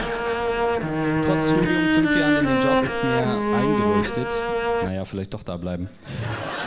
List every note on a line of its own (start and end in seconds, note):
0.00 0.81 A#3
0.82 1.63 D#3
1.65 2.03 D#4
2.03 2.44 D4
2.44 2.85 C4
2.86 3.23 A#3
3.23 4.04 G#3
4.06 4.87 A#3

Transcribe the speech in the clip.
Trotz Studium, fünf Jahren in dem Job, ist mir eingeleuchtet, naja, vielleicht doch da bleiben,